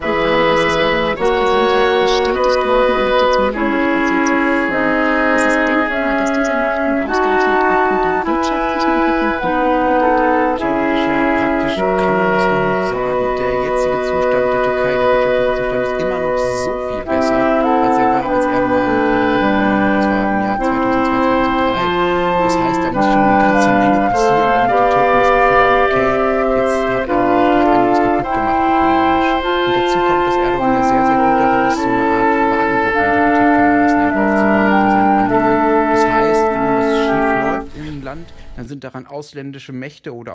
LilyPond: <<
  \new Staff \with { instrumentName = "flute" } { \time 4/4 \tempo 4 = 51 e''4 fis''4 dis''4 cis''4 | dis''4 e''4 a''4 gis''4 | fis''4 e''2 dis''4~ | dis''2~ dis''8 e''8 fis''8 g''8~ |
g''2~ g''8 a''4 g''8 | f''2 e''4 f''4 | g''4 a''4 g''4 a''4 | f''4 e''8 g''8 e''2 | }
  \new Staff \with { instrumentName = "oboe" } { \time 4/4 b'4 cis''4 b'4 gis'4~ | gis'2 fis'4 b'4~ | b'8 a'8 gis'4 ais'4 b'4~ | b'2~ b'8 g'8 a'8 b'8~ |
b'4. c''2 b'8~ | b'8 c''8 d''4. c''8 b'8 a'8 | c''2~ c''8 ais'8 a'4~ | a'4 ais'4 a'4. g'8 | }
  \new Staff \with { instrumentName = "clarinet" } { \time 4/4 gis'4 fis'2 e'4 | dis'4 cis'4 fis'4 e'4 | dis'4 e'4 fis'2~ | fis'2~ fis'8 e'4 d'8~ |
d'4. e'4 f'8 e'8 d'8~ | d'8 a'8 g'2 f'4 | e'4 f'4 e'2 | d'2. cis'4 | }
  \new Staff \with { instrumentName = "bassoon" } { \time 4/4 e4 ais4 b4 cis'4 | c'4 cis'4 dis'4 e'4 | b4 cis'4 fis4 b4~ | b2~ b8 c'4 b8 |
a8 g4 c'4 f4 g8~ | g8 a8 b4 c'4 d'4 | e'4 f'4 c'4 cis'4 | d'4 g4 a2 | }
>>